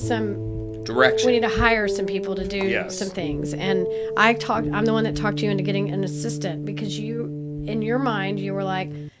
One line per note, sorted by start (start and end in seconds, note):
0.00 0.91 A2
0.93 1.80 A3
1.80 2.71 G3
2.71 3.17 F#3
3.19 3.62 D3
3.62 4.53 A3
4.55 9.09 D3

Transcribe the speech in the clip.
some Direction. we need to hire some people to do Yes. some things and i talked i'm the one that talked you into getting an assistant because you in your mind you were like